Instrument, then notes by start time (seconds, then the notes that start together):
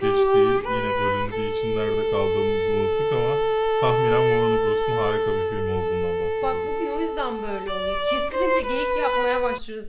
violin
0.00 G4
0.64 B4
1.31 A4
7.66 D5
8.32 C5
8.63 B4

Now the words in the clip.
geçtiği, yine bölündüğü için nerede kaldığımızı unuttuk ama tahminen Warner Bros'un harika bir film olduğundan bahsediyoruz. Bak bugün o yüzden böyle oluyor. Kesilince geyik yapmaya başlıyoruz.